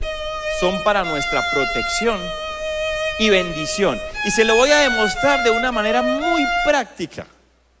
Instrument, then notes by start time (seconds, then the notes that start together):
violin
0.02 D#5
1.03 F5
2.05 D#5
4.14 G#5
4.67 F#5
5.15 F5
5.72 D#5
6.21 F5